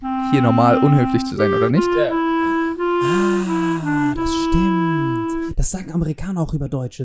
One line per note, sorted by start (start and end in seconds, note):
0.02 1.35 C4
1.35 1.70 G4
1.73 2.07 F4
2.07 2.76 E4
2.76 3.44 F4
3.44 3.78 E4
3.81 4.14 D4
4.14 5.52 E4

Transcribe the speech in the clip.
hier normal unhöflich zu sein, oder nicht? Ah, das stimmt. Das sagen Amerikaner auch über Deutsche.